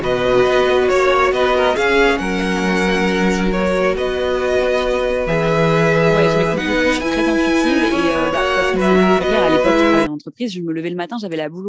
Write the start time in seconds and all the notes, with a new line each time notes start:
0.00 B2 F#4 B4 D#5
0.45 B3
0.88 A#3 C#5
1.31 B3 B4 D#5
1.56 A#4
1.75 C#4 G#4 F5
2.18 F#3 A#4 F#5
3.52 F#4 C#5
3.95 B3 B4 D#5
5.26 E3 G#4 E5
6.56 B3 D#4 F#5
7.00 E4 G#5
7.65 D#4
7.90 C#4 C#5
8.12 B3
8.32 A#3 F#4 F#5
8.72 F#3 B4
8.80 E5
9.01 A#4
9.20 B3 B4 D#5
9.63 G#3 E4 E5